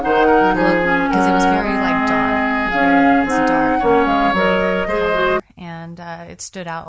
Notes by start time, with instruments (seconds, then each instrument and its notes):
0.00 bassoon D#3, clarinet D#4, oboe C5, flute F#5
0.26 oboe A#4
0.53 bassoon F3, oboe G#4, flute G#5
0.82 clarinet C#4
1.09 bassoon F#3, oboe A#4, flute F#5
1.61 bassoon G#3, clarinet C4, oboe G#4, flute D#5
2.70 clarinet C#4, bassoon C#4, flute F5
3.25 bassoon C4, clarinet D#4, flute F#5
3.79 bassoon A#3, clarinet C#4, oboe C#5
4.05 bassoon G#3, flute F5
4.32 bassoon F#3, clarinet A#4, flute D#5
4.87 bassoon G#3, clarinet G#4, oboe C5
5.14 clarinet F#4